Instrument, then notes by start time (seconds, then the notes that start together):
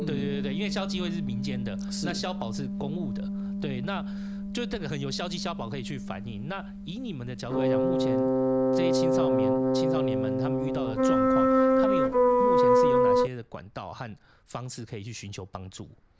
bassoon
0.00 G3
7.49 C3
10.95 C4
12.10 B3